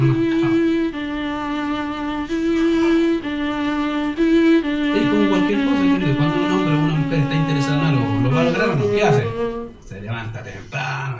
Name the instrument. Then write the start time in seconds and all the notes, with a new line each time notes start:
viola
0.00 E4
0.92 D4
2.28 E4
3.22 D4
4.17 E4
4.62 D4
5.52 C#4
6.00 D4
6.94 C#4
8.30 B3
8.54 A#3
8.77 G#3
9.22 A#3